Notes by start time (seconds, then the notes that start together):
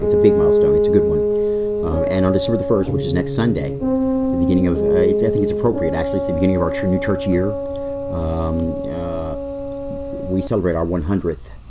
0.00 G#3
1.91 C#4
2.87 C#3
3.80 C4
4.73 G#3
5.72 C#4